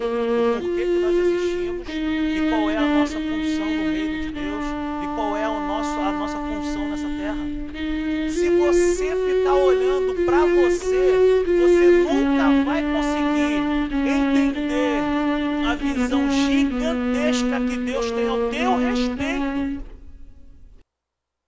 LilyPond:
\new Staff \with { instrumentName = "viola" } { \time 4/4 \tempo 4 = 97 ais4 f'2 dis'4~ | dis'8 d'8 dis'2 d'4~ | d'1~ | d'8 dis'4 f'4 fis'4.~ |
fis'8 f'4 fis'4 f'4 cis'8~ | cis'8 d'2 cis'4 d'8~ | d'4. cis'16 b16 cis'4 b4~ | b4 ais4 b4 cis'4 | }